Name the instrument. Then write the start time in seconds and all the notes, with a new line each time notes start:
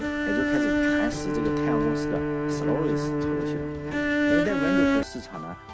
cello
0.00 D4
1.14 D3
3.91 D4
4.48 C#4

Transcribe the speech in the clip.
也就开始蚕食这个太阳公司的 Solaris 操作系统。因为在 Windows 市场呢，